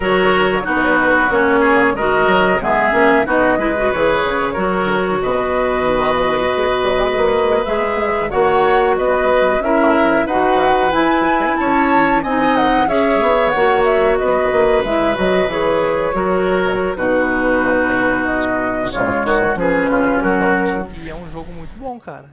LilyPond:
<<
  \new Staff \with { instrumentName = "flute" } { \time 4/4 \tempo 4 = 92 cis''4 b'4 cis''4 dis''4 | e''4 dis''4 cis''2 | dis''2.~ dis''8. e''16~ | e''8. fis''4 dis''4 e''4 fis''16~ |
fis''8. gis''4 a''4 gis''8 fis''8 e''16~ | e''8. fis''8 e''8 dis''4 e''8 dis''8 cis''16~ | cis''2 b'2 | dis''4 cis''4 b'4 ais'4 | }
  \new Staff \with { instrumentName = "oboe" } { \time 4/4 ais'4 fis'4. gis'8 ais'4 | gis'4 fis'8 b'4. ais'4 | b'1~ | b'8. cis''4 b'4 ais'4 b'16~ |
b'4.~ b'16 cis''4 dis''4 cis''16~ | cis''4.~ cis''16 b'2~ b'16~ | b'8. ais'4~ ais'16 fis'2~ | fis'4 f'8 fis'8 gis'8 f'8 fis'4 | }
  \new Staff \with { instrumentName = "clarinet" } { \time 4/4 fis'4 dis'4 cis'4 fis'4 | b8 cis'8 dis'8 e'16 fis'16 gis'4 fis'4~ | fis'2.~ fis'8. gis'16~ | gis'8. fis'2 e'4 fis'16~ |
fis'8. e'2 dis'4 gis'16~ | gis'8. fis'2 e'8 fis'8 gis'16~ | gis'8. fis'4~ fis'16 dis'2~ | dis'4 gis4 cis'2 | }
  \new Staff \with { instrumentName = "bassoon" } { \time 4/4 fis4 b4 ais4 gis8 fis8 | gis8 ais8 b8 gis8 e8 cis8 fis4 | b,2. ais8. gis16~ | gis8. ais4 b4 cis'4 dis'16~ |
dis'8. e'4 cis'4 c'4 cis'16~ | cis'16 b8 ais4 b8 ais8 gis8 fis8 e16~ | e8. fis4~ fis16 b,2~ | b,4 cis8 dis8 f8 cis8 fis4 | }
>>